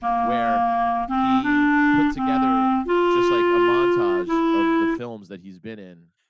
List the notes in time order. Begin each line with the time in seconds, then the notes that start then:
0.02 A#3
1.08 C4
1.42 D4
2.14 C4
2.85 F4
4.25 E4